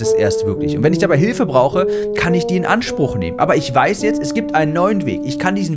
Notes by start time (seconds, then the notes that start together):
0.02 A3
0.55 D3
0.85 E3
1.10 F#3
1.71 G#3
2.25 A#3
2.86 B3
3.40 C#4
4.00 D4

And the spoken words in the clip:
es erst wirklich. Und wenn ich dabei Hilfe brauche, kann ich die in Anspruch nehmen. Aber ich weiß jetzt, es gibt einen neuen Weg. Ich kann diesen